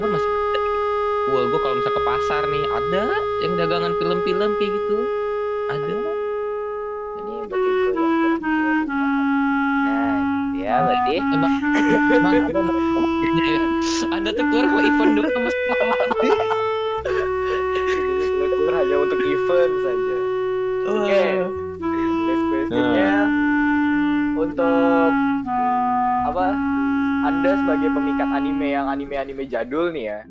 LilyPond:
\new Staff \with { instrumentName = "clarinet" } { \time 4/4 \tempo 4 = 66 gis'1~ | gis'1~ | gis'16 fis'8 e'8 dis'8 cis'2 b16~ | b16 cis'8 d'4 e'2 d'16~ |
d'8. b'4 a'4 fis'4~ fis'16~ | fis'1 | e'4 d'2 cis'4 | b4 cis'2. | }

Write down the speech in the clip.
pun masih ada Wah, gue kalau misal ke pasar nih ada yang dagangan film-film kayak gitu? Ada? Ini berarti gue yang kurang keluar rumah apa gimana gitu ya berarti? emang emang ada ya. anda tuh keluar kalau event doang sama sekolah ini saya keluar hanya untuk event saja. Oke. next questionnya. Untuk apa anda sebagai pemikat anime yang anime-anime jadul nih ya